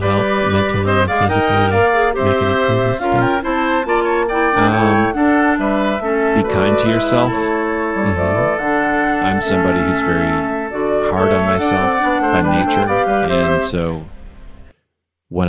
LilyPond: <<
  \new Staff \with { instrumentName = "flute" } { \time 4/4 \tempo 4 = 140 d''2 dis''8 f''8 g''4 | f''4 e''2 f''8 g''8 | a''2 g''2 | fis''4 e''2 d''4 |
e''4 cis''2 d''4 | fis''2 e''2~ | e''4 d''4 e''4 fis''4~ | fis''4 g''4 f''4 e''4 | }
  \new Staff \with { instrumentName = "oboe" } { \time 4/4 b'2 c''8 d''8 dis''4 | d''4 c''2 ais'4 | c''4 d''8 cis''8 d''4 cis''4 | a'4 b'4 a'4 b'4~ |
b'4 a'2.~ | a'1~ | a'2 cis''4 d''4~ | d''8 c''8 b'8 c''8 d''8 b'8 c''4 | }
  \new Staff \with { instrumentName = "clarinet" } { \time 4/4 g'2~ g'8 gis'8 ais'4~ | ais'8 gis'8 g'2 f'4 | e'4 f'4 e'8 d'8 e'4 | d'2 cis'4 fis'4 |
e'2. a4 | d'2 cis'2~ | cis'4 fis'4 a'2 | d'2 g'2 | }
  \new Staff \with { instrumentName = "bassoon" } { \time 4/4 g2 c'8 gis8 dis'4 | ais4 c'2 cis'4 | c'4 ais2 a4 | d'4 g4 a2 |
gis4 a4. g8 f8 e8 | d2 a2~ | a4 d4 a4 d'8 c'8 | b8 a8 g8 a8 b8 g8 c'4 | }
>>